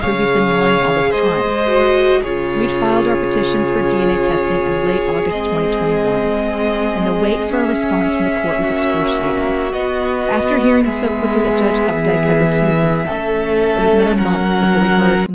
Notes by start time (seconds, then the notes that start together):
0.00 C#3 G#4 C#5 F5
1.09 G#3 C5 D#5
1.67 F#4
2.22 C#3 F4 G#4 C#5
5.28 G#3 C4 D#5
7.47 C#4 E5
8.60 A#3 F#4
9.72 B3 D#5
10.84 G#3 G#4 E5
11.93 E3
13.06 A3 C#4 A4
14.16 F#3 A#4 F#5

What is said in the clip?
prove he's been lying all this time? We'd filed our petitions for DNA testing in late August 2021, and the wait for a response from the court was excruciating. After hearing so quickly that Judge Updike had recused himself, it was another month before we heard from